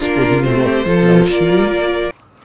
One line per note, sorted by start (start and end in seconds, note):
0.00 0.44 A#3
0.00 0.43 D4
0.00 0.63 F4
0.00 0.42 A#4
0.42 0.85 A3
0.42 0.86 C4
0.42 1.27 C5
0.64 0.86 G4
0.85 1.28 F3
0.85 2.11 F4
0.85 1.29 A4
1.28 2.11 A#3
1.28 2.11 A#4
1.28 2.11 D5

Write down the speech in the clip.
spodních vod. Další.